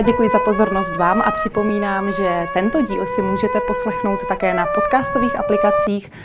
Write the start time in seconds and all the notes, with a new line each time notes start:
0.03 B4
0.51 C#5
0.98 D#5
1.53 C#5
2.88 B4
4.39 E5
4.63 D5
4.88 C#5
5.39 D5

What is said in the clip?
děkuji za pozornost vám a připomínám, že tento díl si můžete poslechnout také na podcastových aplikacích